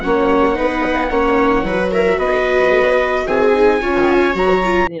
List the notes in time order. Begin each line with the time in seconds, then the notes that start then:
0.00 A#3 C#4 C#5 F#5
0.55 B3 D#4 B4
1.10 A#3 C#4 C#5
1.63 F#3 F#4 B4
1.91 A#4 E5
2.17 B3 B4 D#5
3.26 C4 G#4 G#5
3.53 D#4
3.81 C#4 F4 C#5
4.33 F#3 F#4 A#5
4.64 F4